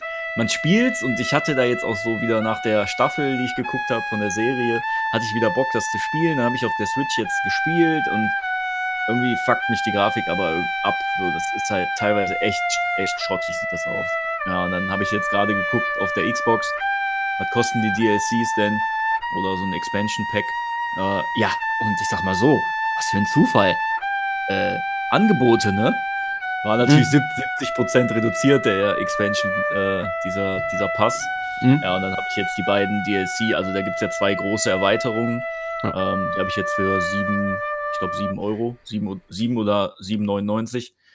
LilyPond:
\new Staff \with { instrumentName = "trumpet" } { \time 4/4 \tempo 4 = 50 e''2 fis''4 gis''4 | a''2 g''4 fis''4 | g''2 f''4 e''4 | d''2 g''4 a''4 |
ais''2 a''2 | g''2 fis''4 e''4 | d''4 e''4 fis''2 | e''2 d''2 | }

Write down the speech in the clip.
Man spielt's und ich hatte da jetzt auch so wieder nach der Staffel, die ich geguckt habe von der Serie, hatte ich wieder Bock, das zu spielen. Dann habe ich auf der Switch jetzt gespielt und irgendwie fuckt mich die Grafik aber ab. So, das ist halt teilweise echt, echt schrottig, sieht das aus. Ja, und dann habe ich jetzt gerade geguckt auf der Xbox, was kosten die DLCs denn? Oder so ein Expansion Pack. Äh, ja, und ich sag mal so, was für ein Zufall. Äh, Angebote, ne? War natürlich Hm. 70 Prozent reduziert, der Expansion, äh, dieser, dieser Pass. Mm. Ja, und dann habe ich jetzt die beiden DLC, also da gibt's ja zwei große Erweiterungen. Ja. Ähm, die habe ich jetzt für sieben, ich glaube sieben Euro, sieben, sieben oder 7,99